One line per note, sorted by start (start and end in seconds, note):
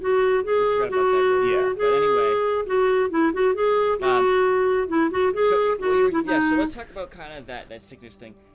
0.00 0.43 F#4
0.43 0.88 G#4
0.88 1.76 F#4
1.76 2.65 G#4
2.66 3.10 F#4
3.10 3.32 E4
3.33 3.54 F#4
3.54 3.99 G#4
3.99 4.88 F#4
4.88 5.10 E4
5.10 5.33 F#4
5.33 5.77 G#4
5.78 6.10 F#4
6.10 6.21 E4
6.24 6.68 D#4